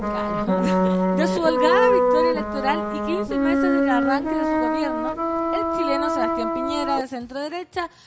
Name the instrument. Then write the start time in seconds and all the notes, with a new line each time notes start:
bassoon
0.00 G#3
0.46 F#3
1.42 B3
2.34 G#3
3.27 C#4
4.23 D#4
5.16 E4